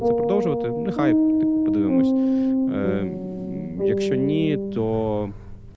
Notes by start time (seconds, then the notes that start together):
0.00 A#3
0.95 D#4
1.88 C4
2.81 F#3
3.78 G3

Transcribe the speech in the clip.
це продовжувати, нехай типу подивимось. Е, Якщо ні, то